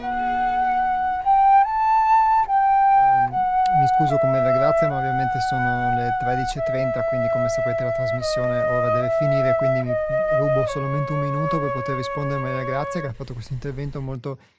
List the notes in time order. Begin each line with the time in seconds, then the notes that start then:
0.00 F#5
1.24 G5
1.64 A5
2.47 G5
3.30 F#5
4.09 E5
4.89 F#5
6.56 E5
8.20 D#5
9.01 E5
9.85 D#5
10.67 C#5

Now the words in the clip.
Mi scuso con Maria Grazia, ma ovviamente sono le 13.30, quindi come sapete la trasmissione ora deve finire, quindi mi rubo solamente un minuto per poter rispondere a Maria Grazia che ha fatto questo intervento molto